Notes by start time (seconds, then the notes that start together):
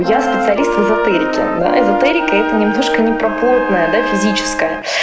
0.00 A3 C4 C5 F5
0.54 A#3 F4 A#4 D5
1.07 C4 D#4 D#5
1.33 A4
1.59 D4 F4 A#4 F5
2.14 D#4 G5
2.69 D#3
3.22 G#3 C5 G#5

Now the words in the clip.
Я специалист в эзотерике. Да? Эзотерика— это немножко не про плотное, да, физическое.